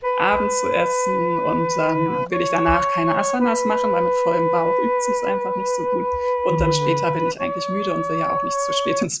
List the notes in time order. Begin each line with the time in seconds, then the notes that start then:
0.02 B4
2.29 C#5
3.38 B4
7.36 C#5